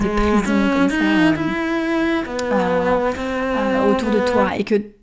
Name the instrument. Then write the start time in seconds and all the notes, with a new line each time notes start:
cello
0.00 G#3
0.45 C#4
0.90 D#4
1.35 E4
2.25 B3
3.15 C4
4.03 B3